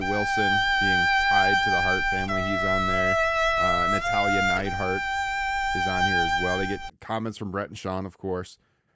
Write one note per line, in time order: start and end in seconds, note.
0.00 2.28 G5
2.28 4.01 E5
4.01 4.58 F5
4.64 6.90 G5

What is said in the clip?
Wilson being tied to the Hart family, he's on there. Uh, Natalya Neidhart is on here as well. They get comments from Bret and Shawn, of course.